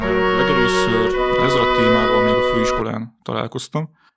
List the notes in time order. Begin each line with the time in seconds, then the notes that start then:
0.00 F#3 F#4 A#4 C#5
1.12 B3 B4 D#5